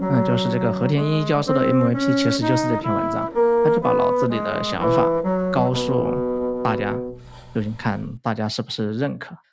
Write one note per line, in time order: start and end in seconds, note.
0.00 0.95 F#3
0.95 1.42 G#3
1.46 1.92 C4
1.92 2.39 C#4
2.40 2.83 D#4
2.83 3.31 E4
3.34 3.81 A#3
3.81 4.28 B3
4.29 4.76 G#3
4.79 5.23 E3
5.23 5.70 F#3
5.71 7.13 B2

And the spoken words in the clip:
嗯，就是这个和田一教授的 MVP 其实就是这篇文章，他就把脑子里的想法。告诉大家，究竟看大家是不是认可。